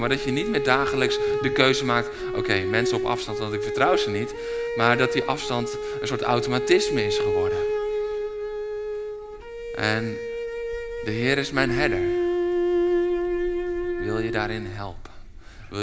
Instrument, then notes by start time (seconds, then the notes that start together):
viola
0.00 G#4
2.15 F#4
3.25 G#4
4.33 A#4
5.38 G#4
9.40 A#4
11.53 F4